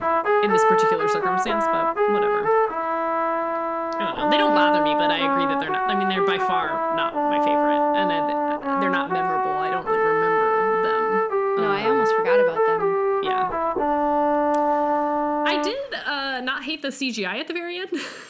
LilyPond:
\new Staff \with { instrumentName = "trombone" } { \time 4/4 \tempo 4 = 122 e'8 gis'8 a'4 gis'8 fis'8 e'4 | gis'4 a'8 e'2~ e'8~ | e'8 d'2 cis'4 fis'8~ | fis'8 g'8 fis'8 e'4 d'4.~ |
d'4. cis'4 fis'4. | a'2. g'4 | a'4 b'8 a'8 g'4 fis'8 e'8 | d'1 | }